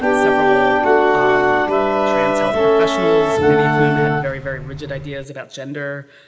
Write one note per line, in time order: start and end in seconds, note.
0.00 0.84 B3
0.00 2.54 D4
0.00 0.83 G4
0.00 0.85 G5
0.83 1.67 A3
0.83 1.67 F#4
0.83 1.69 F#5
1.67 2.51 G3
1.67 2.53 B4
1.67 3.39 E5
2.53 3.37 A3
2.53 3.38 C#4
2.53 4.23 A4
3.38 4.22 D3
3.38 4.23 A3
3.38 4.24 F#5